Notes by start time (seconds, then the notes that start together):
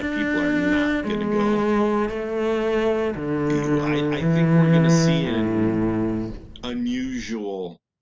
0.00 D4
1.03 G#3
2.09 A3
3.15 D3
4.19 E3
5.24 A2